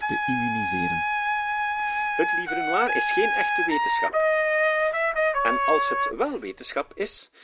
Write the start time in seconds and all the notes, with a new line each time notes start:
0.00 G#5
2.46 F#5
2.87 G#5
3.69 A#5
4.12 D#5
4.92 E5
5.15 D#5
5.33 C#5